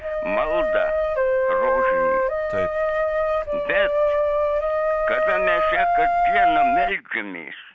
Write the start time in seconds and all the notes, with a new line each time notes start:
0.00 D#5
1.15 C5
2.28 D#5
3.46 D5
4.60 D#5
5.74 F5